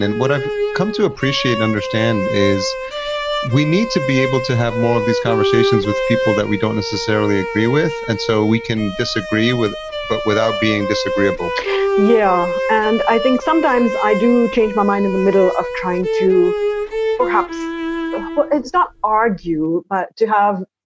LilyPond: \new Staff \with { instrumentName = "violin" } { \time 4/4 \tempo 4 = 103 gis'2 cis''4 c''4~ | c''4 d''4 c''2 | b'4 g'4 c''4 ais'4~ | ais'2. dis''4~ |
dis''4 d''4. c''4 b'8 | g'4 c''4 d''4 c''4~ | c''4 b'2~ b'8 a'8 | gis'4 a'8 f'8 e'2 | }